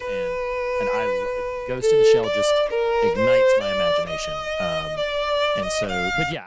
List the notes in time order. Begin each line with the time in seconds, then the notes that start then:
0.00 B4
1.80 A4
2.23 D5
2.70 A#4
3.15 C5
3.60 D5
4.06 D#5
4.96 D5
5.62 D#5
5.88 F5